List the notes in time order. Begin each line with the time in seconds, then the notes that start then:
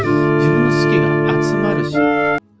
0.00 D3 A3 F4 D5
1.91 D4 A4 F5